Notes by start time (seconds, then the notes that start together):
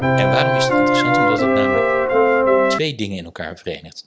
0.00 C3 E4 C5 G5
0.67 D4 F4 F5
1.06 B4
1.37 C4 G4 C5 E5
1.72 A#3
2.08 A3 C4 F5
2.45 G3 E5